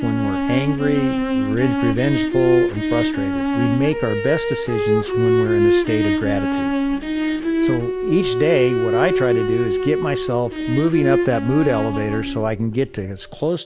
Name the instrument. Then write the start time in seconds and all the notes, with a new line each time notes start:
viola
0.00 C#4
0.78 C4
1.58 C#4
1.97 D#4
2.31 F4
2.76 D#4
3.14 C#4
3.90 A#4
4.66 G#4
5.08 F#4
5.46 F4
5.85 D#4
6.21 C#4
7.02 D#4
7.43 E4
7.80 F#4
10.51 D#4
10.92 F4
11.29 C#4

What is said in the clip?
when we're angry, revengeful, and frustrated. We make our best decisions when we're in a state of gratitude. So each day, what I try to do is get myself moving up that mood elevator so I can get to as close